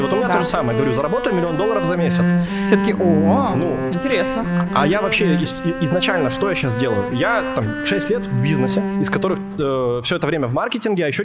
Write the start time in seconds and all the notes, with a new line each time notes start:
0.00 C4
0.24 B3
0.54 A3
1.00 B3
1.47 C4
1.96 F3
2.48 G3
2.95 G2
3.45 C3
3.93 C4
4.43 F3
4.67 G3
4.93 A3
5.18 F3
5.44 C4
6.64 B3
7.12 C4
7.64 D4
8.11 G3